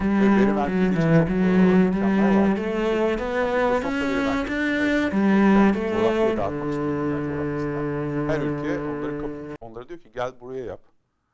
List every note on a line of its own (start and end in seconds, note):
0.00 0.64 G3
0.66 0.95 F#3
0.95 1.26 E3
1.28 1.92 F#3
1.92 2.56 G3
2.56 3.18 A3
3.18 3.82 B3
3.82 4.46 C#4
4.47 5.11 D4
5.11 5.74 G3
5.74 6.37 A3
6.38 9.56 D3